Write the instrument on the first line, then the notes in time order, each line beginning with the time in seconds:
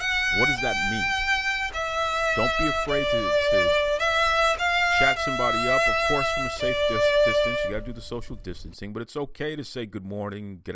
violin
0.00 F#5
0.57 G5
1.73 E5
2.89 D5
3.99 E5
4.58 F5
5.16 E5
6.59 D5